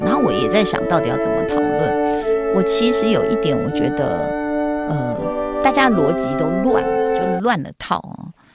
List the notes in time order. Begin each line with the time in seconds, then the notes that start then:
0.00 D4 F#4 A4 D5
0.69 C#4 E4 E5
1.48 D4 F#5
2.19 A3 C#4 E5
3.67 D4 F#5
5.16 B3 G4 D5
5.91 C4 E5
6.66 A3 A4 F#5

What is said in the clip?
然后我也在想到底要怎么讨论。我其实有一点，我觉得，呃，大家逻辑都乱了，就乱了套哦。